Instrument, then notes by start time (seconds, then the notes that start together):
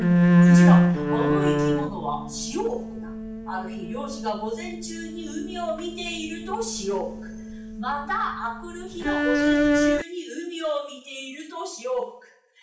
cello
0.00 F3
0.94 D3
1.87 A3
9.04 D4